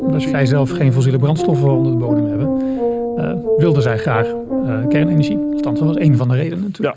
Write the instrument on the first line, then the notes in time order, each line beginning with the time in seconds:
tuba
0.00 C4
0.68 F3
1.38 F4
1.68 E4
2.06 D4
2.42 C4
2.76 A#3
3.44 A3
4.12 A#3
4.49 C4
4.81 D4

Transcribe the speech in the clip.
Omdat zij zelf geen fossiele brandstoffen onder de bodem hebben, uh, wilden zij graag uh, kernenergie. Althans, dat was een van de redenen natuurlijk.